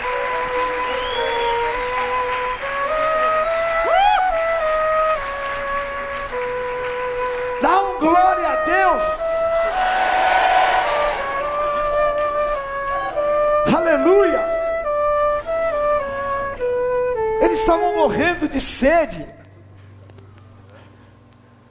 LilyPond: \new Staff \with { instrumentName = "flute" } { \time 4/4 \tempo 4 = 105 b'2 ais'4 b'4~ | b'8 cis''8 dis''4 e''4 fis''8 e''8 | dis''4 cis''2 b'4~ | b'2 dis''2 |
e''4 fis''2 d''8 cis''8 | d''2 cis''4 d''4 | e''2 d''4 e''8 d''8 | cis''4 b'4 a'4 gis'4 | }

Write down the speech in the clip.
Dá um glória a Deus. Aleluia. Eles estavam morrendo de sede.